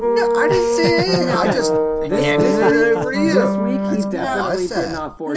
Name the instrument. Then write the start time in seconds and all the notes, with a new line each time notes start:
bassoon
0.00 A#3
1.05 F3
1.56 D#3
2.08 D3
3.12 G3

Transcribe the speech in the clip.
No, I didn't say anything. I just This- handed this it week- over to you. This week he That's definitely did not force